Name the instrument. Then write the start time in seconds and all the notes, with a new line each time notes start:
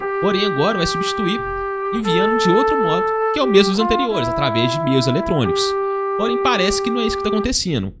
trombone
0.00 G4
2.03 A4
3.41 G4
3.77 F4
4.09 E4
5.43 G4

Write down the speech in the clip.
porém agora vai substituir enviando de outro modo, que é o mesmo dos anteriores, através de meios eletrônicos. Porém, parece que não é isso que está acontecendo.